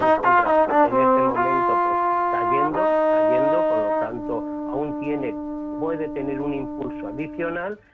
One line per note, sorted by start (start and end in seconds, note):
0.00 0.20 D#4
0.24 0.45 F4
0.45 0.68 D#4
0.70 0.90 D4
0.90 1.35 C4
1.35 2.71 F4
2.74 4.09 D#4
4.09 7.61 D4